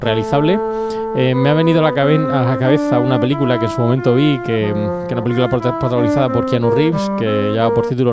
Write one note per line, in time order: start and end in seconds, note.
0.02 1.31 A3
1.31 1.97 B3
1.99 2.63 C4
2.63 3.29 D4
3.30 3.96 E4
3.96 4.59 F4
4.59 5.25 F3
5.27 5.59 F4
5.59 5.92 E4
5.95 6.25 D4
6.25 6.58 C4
6.61 6.91 A#3
6.91 7.24 G3
7.24 7.57 C4
7.60 7.91 A#3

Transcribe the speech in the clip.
realizable. Eh, me ha venido a la, cabe- a la cabeza una película que en su momento vi, que, es una película prota- protagonizada por Keanu Reeves, que lleva por título